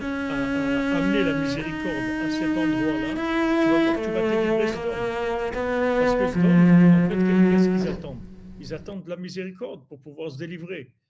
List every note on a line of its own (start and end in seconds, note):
0.00 1.58 C#4
1.60 3.16 D#4
3.16 3.95 E4
3.95 4.73 A3
4.73 5.52 A#3
5.53 6.32 B3
6.34 7.09 F3
7.09 7.88 F#3